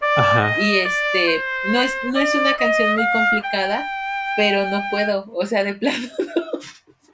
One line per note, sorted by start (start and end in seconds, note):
0.01 0.41 D5
0.41 0.84 D#5
0.84 1.27 D5
1.27 2.13 C5
2.14 2.57 D5
2.58 2.97 D#5
2.97 3.40 F5
3.42 5.12 G5